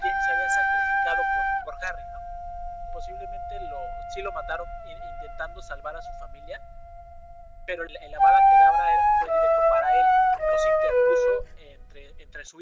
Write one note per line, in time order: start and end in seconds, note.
0.00 1.61 G5
1.61 8.16 F5
8.18 8.69 G5
8.69 9.24 G#5
9.27 9.81 E5
9.81 10.36 F#5
10.38 10.89 D#5
10.89 11.43 B4